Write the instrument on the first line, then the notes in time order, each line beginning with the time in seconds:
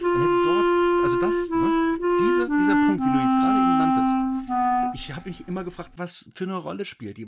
clarinet
0.00 F4
1.47 E4
1.98 F4
2.46 D4
2.95 C4
4.45 B3